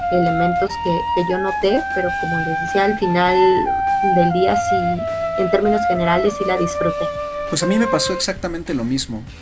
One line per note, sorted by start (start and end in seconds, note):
0.00 0.66 F5
0.68 1.29 A#5
1.29 1.62 G#5
1.68 3.00 G5
3.00 3.65 A5
3.65 4.29 G5
4.29 4.95 F5
4.96 5.62 E5
5.63 5.95 F5
5.95 6.26 E5
6.26 7.58 D5
7.59 8.25 C5